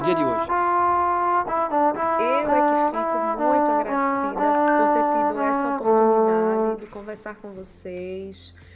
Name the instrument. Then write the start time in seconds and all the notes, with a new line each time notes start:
trombone
0.00 E4
0.48 F4
1.48 E4
1.70 D4
1.95 E4
2.46 D4
2.92 E4
3.37 D4
3.86 C#4
4.38 D4
5.34 C#4
5.82 A3